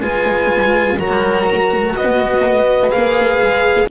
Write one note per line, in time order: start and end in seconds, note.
0.00 0.97 G#3
0.00 0.98 F4
0.00 0.98 B4
0.00 0.98 G#5
0.98 1.95 F#3
0.98 2.90 F#4
0.98 1.95 A#4
0.98 1.95 A#5
1.95 2.92 B3
1.95 3.87 B4
1.95 2.90 D#5
2.90 3.41 A#3
2.90 3.86 G#4
2.90 3.87 F5
3.41 3.87 G#3